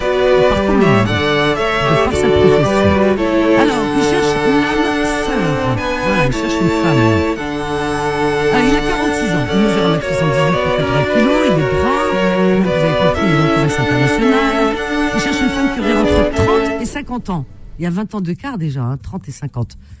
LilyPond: <<
  \new Staff \with { instrumentName = "violin" } { \time 4/4 \tempo 4 = 114 d''4. e''8 fis''4 e''4 | d''2 cis''4 fis''4~ | fis''2. gis''4 | a''2 fis''2~ |
fis''2. cis''4 | d''2 cis''2 | d''4 e''4 fis''4 e''4 | fis''2 e''8 d''8 e''4 | }
  \new Staff \with { instrumentName = "violin" } { \time 4/4 b'4. cis''8 d''4 cis''4 | a'4 b'4 a'2~ | a'2. b'4 | cis''2 a'2~ |
a'2 d''4 cis''4~ | cis''8 ais'8 b'4 ais'2 | b'4 a'2.~ | a'2 gis'4 a'4 | }
  \new Staff \with { instrumentName = "viola" } { \time 4/4 fis'4 g'4 a'4. g'8 | fis'4 g'8 fis'8 e'4 d'4~ | d'1 | e'2 d'2~ |
d'2 a'4 fis'4~ | fis'1~ | fis'4 e'4 d'4 cis'4 | d'4. cis'8 d'4 cis'4 | }
  \new Staff \with { instrumentName = "cello" } { \time 4/4 b4 g4 d4 a4 | d4 g4 a4 d4~ | d4 d'4 c'4 b4 | a2 d2~ |
d4 d'4 cis'4 ais4 | b8 cis'8 d'8 e'8 fis'4 fis4 | b4 cis'4 d'4 a4 | d'4 cis'4 b4 a4 | }
>>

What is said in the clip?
il parcourt le monde de par sa profession. Alors, il cherche l'âme sœur. Voilà, il cherche une femme. Ah, il a 46 ans. Il mesure 1m78 pour 80 kilos. Il est brun. Donc, vous avez compris, il est dans le commerce international. Il cherche une femme qui aurait entre 30 et 50 ans. Il y a 20 ans de quart déjà, hein, 30 et 50.